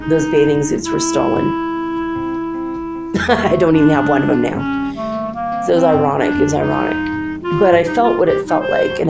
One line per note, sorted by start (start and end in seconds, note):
0.00 0.81 D#4
0.81 3.27 E4
3.27 3.68 A3
3.71 4.53 D4
4.54 4.94 C#4
4.94 5.33 A3
5.33 5.72 A#3
5.72 6.13 C4
6.18 6.58 D4
6.58 7.40 D#4
7.40 7.82 F4
7.83 8.01 D#4
8.01 8.22 F4
8.24 8.44 G4
8.45 8.59 D#4
8.59 9.01 C5